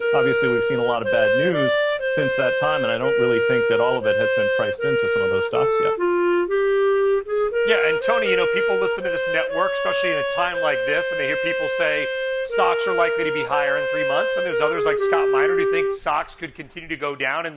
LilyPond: \new Staff \with { instrumentName = "clarinet" } { \time 4/4 \tempo 4 = 120 ais'2 c''4 d''4 | c''2 ais'2 | c''4. ais'4. a'4 | f'4 g'4. gis'8 ais'4 |
c''8 ais'4. c''4 cis''4~ | cis''4 c''2.~ | c''4 ais'2 c''4~ | c''4 ais'8 gis'8 g'2 | }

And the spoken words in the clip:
Obviously, we've seen a lot of bad news since that time, and I don't really think that all of it has been priced into some of those stocks yet. Yeah, and Tony, you know, people listen to this network, especially in a time like this, and they hear people say stocks are likely to be higher in three months. And there's others like Scott Minerd who think stocks could continue to go down in